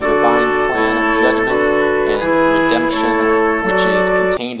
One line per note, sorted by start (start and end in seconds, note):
0.00 0.70 D3
0.00 0.73 F#4
0.00 2.18 A4
0.00 0.70 D5
0.72 1.47 A3
0.72 1.46 E4
0.72 1.45 C#5
1.46 2.20 D3
1.46 2.19 F#4
1.46 2.90 B4
2.18 2.91 E3
2.18 3.66 E4
2.18 2.91 G#4
2.90 3.63 A3
2.90 4.37 A4
2.90 3.63 C#5
3.63 4.36 F#3
3.63 4.37 F#4
3.63 4.37 D5